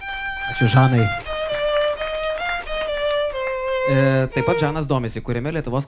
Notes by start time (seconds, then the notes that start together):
0.00 G5
0.96 F5
1.25 D#5
1.48 D5
1.96 D#5
2.38 F5
2.66 D#5
2.87 D5
3.32 C5
4.31 A#4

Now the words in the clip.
Ačiū Žanai. E, taip pat Žanas domisi, kuriame Lietuvos